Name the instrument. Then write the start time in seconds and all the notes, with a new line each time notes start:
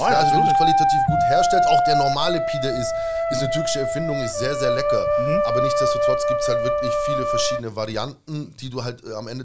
flute
0.00 G5
1.06 F5
2.17 E5
4.32 D5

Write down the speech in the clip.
Nein, ne? Also wenn du es qualitativ gut herstellst, auch der normale Pide ist, ist eine türkische Erfindung, ist sehr, sehr lecker. Mhm. Aber nichtsdestotrotz gibt es halt wirklich viele verschiedene Varianten, die du halt äh, am Ende